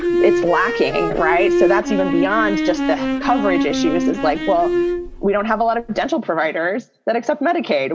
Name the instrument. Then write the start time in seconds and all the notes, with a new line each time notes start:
viola
0.00 F4
0.46 A#4
0.90 G#4
1.17 F#4
1.37 F4
1.83 C#4
2.29 D#4
2.75 C#4
2.97 C4
3.21 C#4
3.67 C4
4.14 C#4
4.34 D#4
4.59 F4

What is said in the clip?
it's lacking right? So that's even beyond just the coverage issues is like well we don't have a lot of dental providers that accept Medicaid.